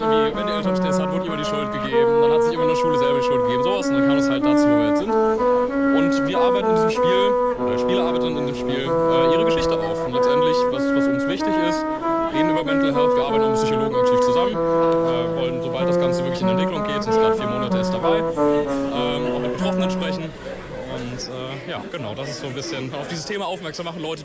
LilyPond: \new Staff \with { instrumentName = "bassoon" } { \time 4/4 \tempo 4 = 95 a8 gis8 fis4 gis4 ais4 | b2 cis'4 d'4 | a8 b8 cis'4 b8 a8 b4 | b,2 e2 |
b4 cis'4 dis'4 e'8 dis'8 | cis'8 b8 a4 b4 e4~ | e4 f4 fis8 gis8 a8 gis8 | fis8 e8 d8 cis8 b,4 fis4 | }